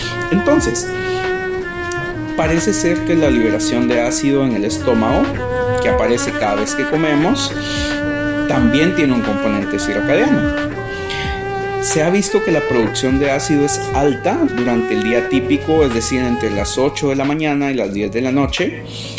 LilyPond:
\new Staff \with { instrumentName = "cello" } { \time 4/4 \tempo 4 = 112 f'4. fis'4. f'4 | dis'1~ | dis'4 cis'4 b4. cis'16 d'16 | cis'8 d'8 e'8 cis'8 d'2~ |
d'4 cis'4 d'2 | g'2. a'4 | g'2. fis'4~ | fis'4 gis'2. | }